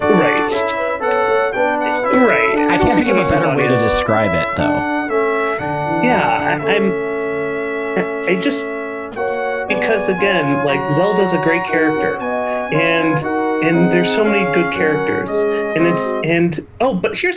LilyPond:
<<
  \new Staff \with { instrumentName = "trumpet" } { \time 4/4 \tempo 4 = 118 d''4 e''4 fis''4 g''8 fis''8 | e''4 fis''2 d''4 | e''4 fis''4 e''4 fis''4~ | fis''4 e''2.~ |
e''2 fis''4 gis''4~ | gis''4 ais''2 fis''4 | gis''2 fis''2 | f''4 fis''4 dis''2 | }
  \new Staff \with { instrumentName = "horn" } { \time 4/4 a'4. b'8 cis''4 b'4~ | b'8 a'4 b'8 cis''4 b'4 | a'1~ | a'1~ |
a'2 cis''4 d''4 | cis''2. ais'4 | dis''4 cis''8 b'8 ais'4 gis'4~ | gis'4 ais'4 gis'4. fis'8 | }
  \new Staff \with { instrumentName = "trombone" } { \time 4/4 fis'4 e'4 a'4 d'4 | e'4 d'4 cis'4 fis'4 | e'4 d'4 cis'4 d'4~ | d'4 cis'2.~ |
cis'2 fis'2 | f'4 fis'2.~ | fis'4 f'4 fis'4 dis'4 | cis'2. c'4 | }
  \new Staff \with { instrumentName = "tuba" } { \time 4/4 d'4 cis'4 b8 a8 b4 | cis'4 d'4 ais4 b4 | cis'4 d'4 a4 d8 e8 | fis8 d8 a2.~ |
a2 ais4 b4 | cis'4 fis4 fis'4 dis'8 cis'8 | b4 cis'4 dis'4 c'4 | cis'4 fis4 gis2 | }
>>